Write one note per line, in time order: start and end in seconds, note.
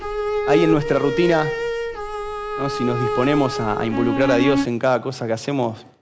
0.00 0.78 G#4
0.79 1.94 A#4
1.94 3.89 G#4
3.90 4.65 C#4